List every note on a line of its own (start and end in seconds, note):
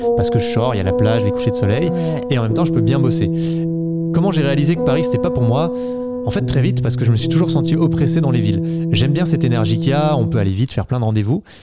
0.00 0.82 A#3
0.83 2.47 B3
2.49 4.75 E3
4.76 6.38 B3
6.38 7.20 B2
7.20 10.49 E3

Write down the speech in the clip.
parce que je sors, il y a la plage, les couchers de soleil Ouais. et en même temps je peux bien bosser. Comment j'ai réalisé que Paris c'était pas pour moi? En fait très vite parce que je me suis toujours senti oppressé dans les villes. J'aime bien cette énergie qu'il y a, on peut aller vite, faire plein de rendez-vous,